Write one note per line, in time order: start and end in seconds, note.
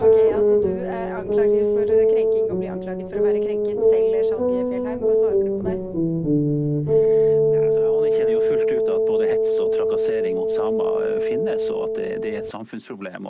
0.00 0.32 A3
0.33 0.62 G#3
0.62 1.24 F#3
1.27 1.87 G#3
1.87 2.50 A3
2.50 3.12 F#3
3.13 3.76 G#3
3.77 4.38 A3
4.38 5.00 B3
5.01 5.30 A3
5.30 5.61 G3
5.64 5.93 F#3
5.93 6.23 E3
6.23 6.86 D3
6.87 12.49 A3